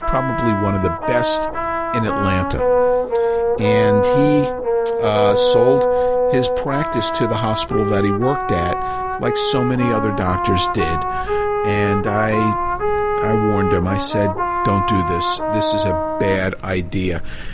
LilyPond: \new Staff \with { instrumentName = "trombone" } { \time 4/4 \tempo 4 = 117 e'2 dis'4 e'4 | cis'4 b4 ais4 b4~ | b4 ais4 b2~ | b4 e'2 g'4 |
fis'2 gis'4 cis'4 | f'4 fis'4 gis'4. fis'8 | f'4 gis'2 cis'8 dis'8 | f'2 dis'2 | }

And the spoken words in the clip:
probably one of the best in Atlanta. And he uh, sold his practice to the hospital that he worked at, like so many other doctors did. And I, I warned him. I said, "Don't do this. This is a bad idea."